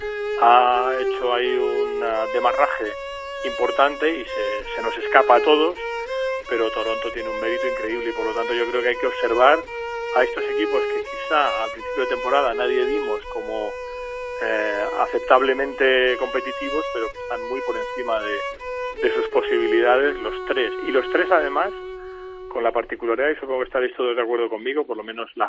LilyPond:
\new Staff \with { instrumentName = "violin" } { \time 4/4 \tempo 4 = 84 gis'4 g'4 gis'4 c''4 | cis''2 c''8 ais'8 gis'4 | ais'8 c''8 cis''4 c''4 ais'4~ | ais'8 b'4 ais'4 gis'4 cis''8~ |
cis''8 b'4 gis'4 b'4.~ | b'2~ b'8 cis''4. | b'4. cis''8 b'8 a'8 gis'4 | fis'1 | }